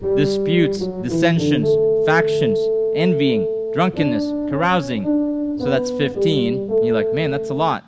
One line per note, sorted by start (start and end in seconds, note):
0.01 0.79 G3
0.79 1.06 F#3
1.09 1.37 E3
1.38 1.61 D3
1.61 3.93 A3
3.96 4.50 D4
4.50 5.04 C#4
5.04 5.58 D4
5.60 6.14 B3
6.15 6.68 G3
6.68 7.75 A3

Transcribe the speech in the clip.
disputes, dissensions, factions, envying, drunkenness, carousing. So that's 15. And you're like, man, that's a lot.